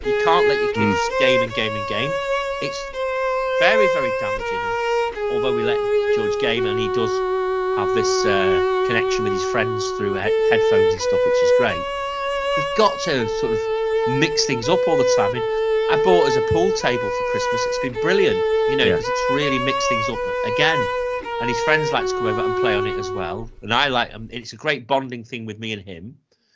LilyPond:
\new Staff \with { instrumentName = "violin" } { \time 4/4 \tempo 4 = 82 gis'4 ais'8 c''8 cis''2 | c''2 ais'4 gis'4~ | gis'4 fis'2.~ | fis'2 a'4 b'4 |
cis''2 a'2 | b'4 a'2 b'4~ | b'8 a'4. b'8 cis''4 b'8~ | b'4 ais'4 fis'2 | }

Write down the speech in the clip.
You can't let your kids game and game and game. It's very, very damaging. And although we let George game and he does have this uh, connection with his friends through he- headphones and stuff, which is great, we've got to sort of mix things up all the time. I mean, I bought as a pool table for Christmas. It's been brilliant, you know, Yeah. because it's really mixed things up again. And his friends like to come over and play on it as well. And I like, um, it's a great bonding thing with me and him